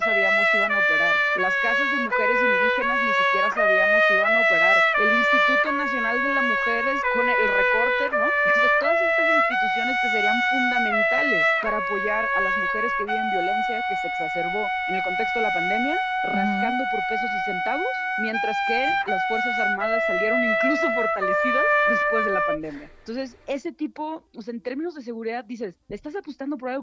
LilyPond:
\new Staff \with { instrumentName = "trumpet" } { \time 4/4 \tempo 4 = 85 e''4 d''4 cis''4 b'4 | cis''4 dis''4 e''4 d''4 | cis''2 b'4. d''8~ | d''8 e''4 fis''2 e''8~ |
e''8 cis''2 fis''4.~ | fis''1~ | fis''2 g''4 fis''4 | e''2 d''2 | }